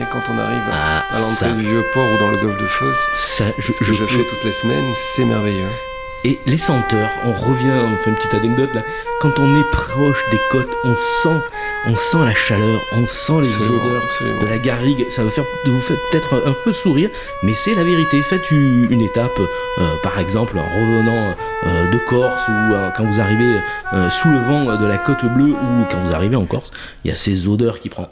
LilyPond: \new Staff \with { instrumentName = "oboe" } { \time 4/4 \tempo 4 = 73 g'2 c''4 d''4 | c''1 | g'4 a'2 ais'4 | c''4 ais'4 gis'8 ais'8 c''4 |
cis''2 b'2~ | b'4 cis''2 b'4~ | b'4 gis'4 a'4 fis'4 | gis'4 fis'4 f'4 cis'4 | }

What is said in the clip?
Hein, quand on arrive ah, à l'entrée du vieux port ou dans le golfe de Fos, ce que je, fais toutes les semaines, c'est merveilleux. Et les senteurs, on revient, on fait une petite anecdote là. Quand on est proche des côtes, on sent, on sent la chaleur, on sent les odeurs de la garrigue. Ça va faire, vous fait peut-être un peu sourire, mais c'est la vérité. Faites une étape, euh, par exemple, en revenant euh, de Corse ou euh, quand vous arrivez sous le vent de la côte bleue ou quand vous arrivez en Corse, il y a ces odeurs qui prennent.